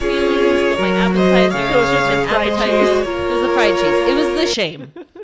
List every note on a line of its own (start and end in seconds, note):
0.00 0.77 C#4
0.00 0.76 F4
0.00 0.75 G#4
0.00 1.11 C#5
0.75 1.53 F#3
0.75 1.51 F#4
0.75 1.13 A#4
1.14 1.50 C5
1.14 1.50 D#5
1.50 2.29 C#3
1.50 2.65 G#4
1.50 2.26 C#5
1.50 2.26 F5
2.27 3.04 G#3
2.27 3.04 C5
2.27 3.01 D#5
2.66 3.04 F#4
3.01 4.54 A#3
3.01 4.54 F4
3.01 4.54 A#4
3.01 4.53 C#5